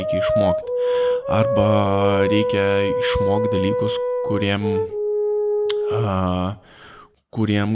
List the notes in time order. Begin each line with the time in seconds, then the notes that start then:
0.00 D#5
0.62 B4
1.21 C#5
1.81 B4
4.60 A4
4.88 G#4